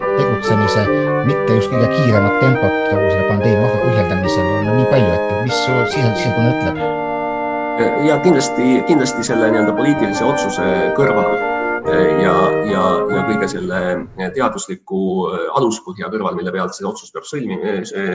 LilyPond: <<
  \new Staff \with { instrumentName = "trumpet" } { \time 4/4 \tempo 4 = 142 d''1 | dis''4 f''4 g''4 dis''4 | gis''2 ais''4 gis''4~ | gis''4 f''4 g''2 |
f''1~ | f''2 g''8 f''8 g''4~ | g''2 f''2 | dis''2. f''4 | }
  \new Staff \with { instrumentName = "horn" } { \time 4/4 b'4 a'8 b'8 c''4 b'4 | c''4 ais'2. | c''4.~ c''16 cis''4~ cis''16 c''4~ | c''4 ais'2.~ |
ais'1~ | ais'1 | d''4 g'4 c''4 ais'8 f'8 | g'2 gis'2 | }
  \new Staff \with { instrumentName = "trombone" } { \time 4/4 g'4 a'4 g'8 fis'8 g'4~ | g'4 f'4 dis'2~ | dis'4 gis'4 g'4 dis'4~ | dis'4 d'4 dis'2 |
d'1~ | d'2 dis'2 | d'4 dis'2 d'4 | ais2 c'4 cis'4 | }
  \new Staff \with { instrumentName = "tuba" } { \time 4/4 g4 fis4 d4 g4 | c'4 d'4 dis'4 g4 | gis4 f4 dis4 gis4~ | gis4 ais8 gis8 g8 f8 dis4 |
ais1~ | ais2 dis'4. d'8 | c'8 b8 c'8 ais8 gis4 ais4 | dis2 gis4 cis4 | }
>>